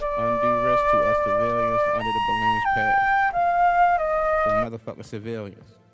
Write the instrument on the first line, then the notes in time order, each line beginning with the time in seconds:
flute
0.00 D5
1.99 A#5
2.64 G5
3.32 F5
3.98 D#5